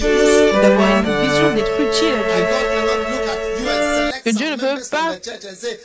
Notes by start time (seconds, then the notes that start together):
0.00 D4 F#4 A4 D5
0.51 G3 G4 B4
0.76 C#5 E5
1.02 D3 A4 D5 F#5
1.55 A3 C#5 E5
3.63 D4 D5 F5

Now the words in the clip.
d'avoir une vision d'être utile à Dieu. Que Dieu ne peut pas